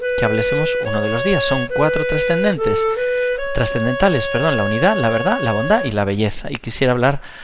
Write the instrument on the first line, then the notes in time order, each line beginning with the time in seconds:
clarinet
0.00 B4
0.85 C#5
1.69 B4
2.57 A4
2.96 B4
3.37 C#5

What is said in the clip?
que hablésemos uno de los días. Son cuatro trascendentes trascendentales, perdón, la unidad, la verdad, la bondad y la belleza, y quisiera hablar